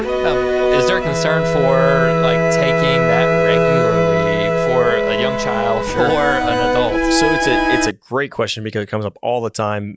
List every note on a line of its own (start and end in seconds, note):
0.00 1.05 B3
0.00 1.02 F#4
0.00 7.91 B4
0.06 1.01 D#5
1.01 4.86 E3
1.01 5.86 G#4
1.01 5.84 E5
4.86 5.88 G#3
5.88 6.88 B3
5.88 6.90 D#4
5.88 6.92 F#5
6.88 7.90 E4
6.88 7.41 E4
6.88 7.91 G#5
7.41 7.91 D#4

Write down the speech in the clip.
Um, is there a concern for like taking that regularly for a young child sure. or an adult? So it's a it's a great question because it comes up all the time.